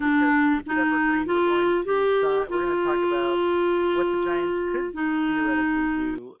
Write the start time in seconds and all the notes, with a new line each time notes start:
0.00 D4
0.66 D#4
1.25 F4
1.84 G4
2.49 F4
4.93 D#4